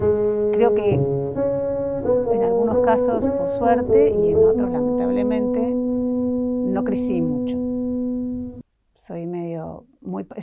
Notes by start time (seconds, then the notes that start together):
0.00 G#3
0.90 C#3
1.35 C#4
2.05 B3
2.25 A#3
2.71 B3
3.21 C#4
3.62 B3
3.88 A3
4.10 G#3
4.33 A3
4.53 B3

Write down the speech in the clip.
creo que en algunos casos, por suerte, y en otros, lamentablemente, no crecí mucho. Soy medio, muy,